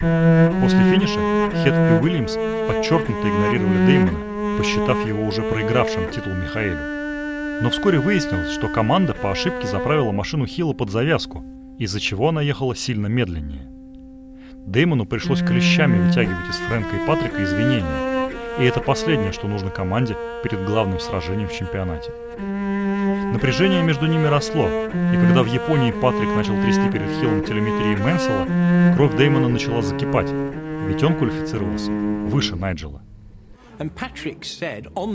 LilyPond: \new Staff \with { instrumentName = "cello" } { \time 4/4 \tempo 4 = 59 e8 fis8 gis8 e8 a4 gis8 fis8 | gis4 a4 d'2~ | d'4 b4 c'2~ | c'2. f4 |
f'8 e'8 d'8 c'8 ais8 a8 ais4~ | ais2 g4 c'8 ais8 | a8 f8 ais8 gis8 g8 dis8 gis8 c'8 | f8 dis8 cis4 dis4 gis,4 | }